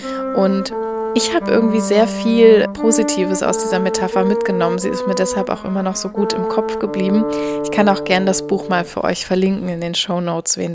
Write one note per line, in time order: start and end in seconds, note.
0.00 0.68 C4
0.69 1.37 A3
1.39 2.75 G3
2.75 3.42 D4
3.42 4.10 A3
4.10 4.79 A#3
4.79 5.47 B3
5.47 6.13 G#3
6.13 6.82 A3
6.83 8.87 D3